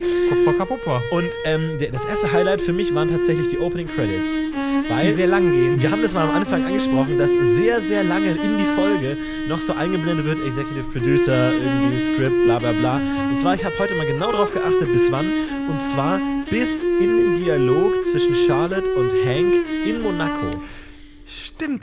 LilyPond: \new Staff \with { instrumentName = "viola" } { \time 4/4 \tempo 4 = 93 f'4 ais'2 gis'4 | f'2 dis'4 cis'8 dis'8 | f'4 dis'8 d'8 c'4 f'4 | dis'4 d'4 dis'2~ |
dis'4 f'8 dis'8 cis'8 dis'8 f'8 dis'8 | cis'4 ais'4 gis'8 fis'8 f'8 dis'8 | cis'4. dis'8 f'4 fis'4 | f'4 fis'4 f'8 dis'8 d'4 | }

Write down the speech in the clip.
Kupfer kapupfer. Und ähm, der, das erste Highlight für mich waren tatsächlich die Opening Credits. Weil Die sehr lang gehen. wir haben das mal am Anfang angesprochen, dass sehr, sehr lange in die Folge noch so eingeblendet wird, Executive Producer, irgendwie Script, bla bla bla. Und zwar, ich habe heute mal genau drauf geachtet, bis wann. Und zwar bis in den Dialog zwischen Charlotte und Hank in Monaco. Stimmt,